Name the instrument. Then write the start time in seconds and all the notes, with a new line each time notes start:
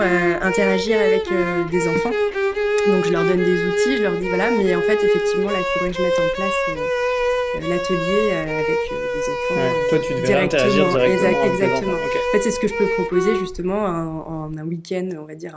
violin
0.00 F4
0.44 A#4
0.87 A4
1.26 F4
1.72 A#4
2.10 G#4
2.33 G4
2.54 G#4
3.15 G4
3.37 G#4
4.22 A#4
4.65 G#4
5.47 C#5
5.94 C5
6.34 C#5
6.75 B4
7.61 C#5
8.46 A#4
8.86 B4
10.55 C#5
10.98 B4
11.60 A#4
11.83 B4
12.69 A#4
13.12 F#4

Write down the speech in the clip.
euh, interagir avec euh, des enfants. Donc, je leur donne des outils, je leur dis voilà, mais en fait, effectivement, là, il faudrait que je mette en place euh, euh, l'atelier euh, avec euh, des enfants. Toi, tu devrais interagir directement. exactement. En fait, c'est ce que je peux proposer justement en, un week-end, on va dire